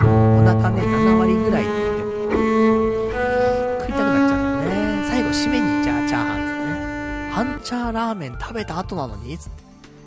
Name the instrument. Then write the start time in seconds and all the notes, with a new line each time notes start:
double bass
0.01 A2
0.80 A3
1.54 G#3
2.34 A3
3.12 B3
3.89 C#4
4.68 D4